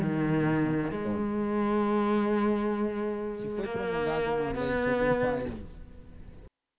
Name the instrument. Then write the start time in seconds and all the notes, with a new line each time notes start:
cello
0.00 D#3
0.91 G#3
3.64 A#3
4.54 B3